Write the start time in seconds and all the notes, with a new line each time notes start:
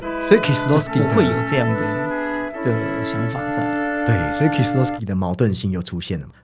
0.00 G#3 E4 B4 E5
0.40 D4
0.85 A3 C#4 A4
1.65 B3 D4
2.09 G#4
2.53 C#4 E4 A4
3.32 D4 F5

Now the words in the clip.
所以 Kislovsky 不会有这样的 的想法在。对，所以 Kislovsky 的矛盾性又出现了嘛。